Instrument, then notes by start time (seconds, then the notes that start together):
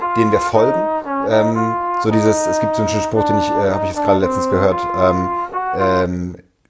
trombone
0.00 F4
0.54 D#4
1.04 C#4
1.29 D#4
1.55 F4
2.11 D#4
3.14 D4
3.70 D#4
3.94 D4
4.20 C4
4.70 F4
5.53 F#4
5.78 F4